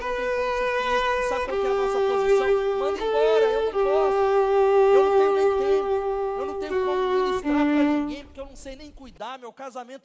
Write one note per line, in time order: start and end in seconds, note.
0.00 1.48 B4
1.49 2.98 G4
2.99 3.72 A4
3.72 6.68 G4
6.68 7.42 F#4
7.42 8.16 D4